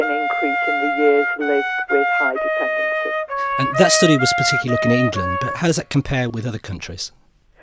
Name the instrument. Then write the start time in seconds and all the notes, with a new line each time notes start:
trumpet
0.00 F5
1.40 F#5
1.88 F5
2.34 D#5
3.28 C#5
3.73 D#5
4.18 F5
4.67 D#5
5.14 C#5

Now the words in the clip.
an increase in the years lived with high dependency. And that study was particularly looking at England, but how does that compare with other countries?